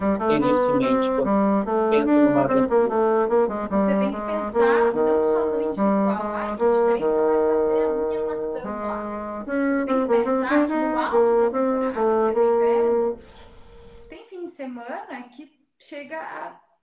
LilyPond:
\new Staff \with { instrumentName = "bassoon" } { \time 4/4 \tempo 4 = 146 g8 a8 b4 c'4 g4 | a4 d'4 c'8 ais8 a4 | ais8 gis8 g4 gis4 ais4 | dis2 g4 gis4 |
ais4 dis2.~ | dis4 gis2 cis'4 | c'8 ais8 c'8 d'8 dis'4 ais4 | c'4 a4 ais2 | }